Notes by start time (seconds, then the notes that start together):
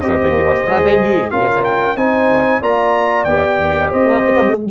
0.00 C4 G4 C5 D#5
0.30 A#3
0.66 G#3 G#4
1.30 C#4 F4 A#4 F5
1.64 G5
1.96 C4 D#4 C5 G#5
2.60 A#3 F4 D5 A#5
3.24 B3 G4 G5
3.89 C4 C5 D#5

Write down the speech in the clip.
strategi marketing. Strategi Ya, biasanya. nggak apa-apa. Buat buat ngelihat Wah kita belum